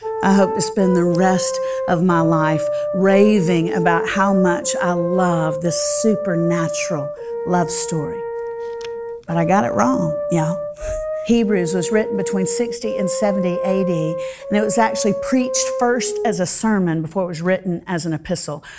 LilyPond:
\new Staff \with { instrumentName = "horn" } { \time 4/4 \tempo 4 = 117 a'4. b'8 c''2 | d''2 c''8 ais'8 a'4 | d''4 c''2 d''4~ | d''2 ais'2~ |
ais'2 d''2~ | d''4 dis''4 ais'2~ | ais'4 c''2. | cis''2 c''4 gis'4 | }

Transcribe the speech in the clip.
I hope to spend the rest of my life raving about how much I love this supernatural love story. But I got it wrong, y'all. Hebrews was written between 60 and 70 AD, and it was actually preached first as a sermon before it was written as an epistle.